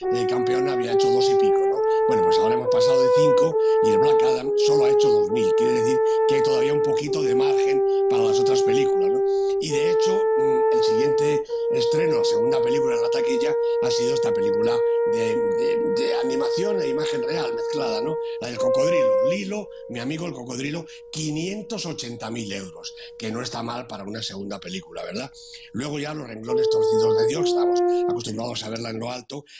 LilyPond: \new Staff \with { instrumentName = "horn" } { \time 4/4 \tempo 4 = 68 fis'4 g'4 a'4 b'4 | a'4 gis'4 a'2 | g'2. a'4~ | a'4 ais'2.~ |
ais'1~ | ais'4 c''4 ais'2~ | ais'1~ | ais'2 a'4 f'4 | }